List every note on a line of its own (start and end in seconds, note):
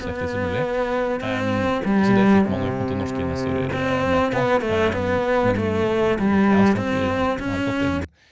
0.00 1.20 B3
1.20 1.82 C4
1.84 2.45 G3
2.45 3.69 C3
3.72 4.32 C4
4.32 4.61 B3
4.61 4.92 A3
4.92 5.54 B3
5.56 6.18 A3
6.18 6.76 G3
6.76 7.38 C4
7.39 8.01 C#4